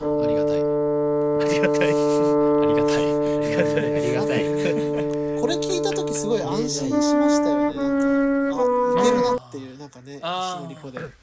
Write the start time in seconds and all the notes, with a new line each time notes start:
0.00 D3
6.88 D4
7.75 C#4
8.55 B3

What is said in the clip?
ありがたい、ありがたい。ありがたい。ありがたい。ありがたい。これ聞いた時すごい安心しましたよね。なんかあいけるなっていうなんかね石のりこで。